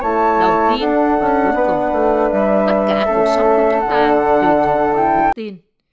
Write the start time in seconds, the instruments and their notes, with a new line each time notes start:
0.00 bassoon A3, horn E4, flute C#5 A5
0.77 bassoon D4, horn D4, flute A4 F#5
1.21 bassoon C#4
1.53 bassoon B3, flute B4
1.92 bassoon A3
2.30 bassoon G3, flute E5
3.05 bassoon A3, horn C#4, flute A4
3.79 bassoon D3, horn D4, flute F#5
4.94 horn E4, flute G5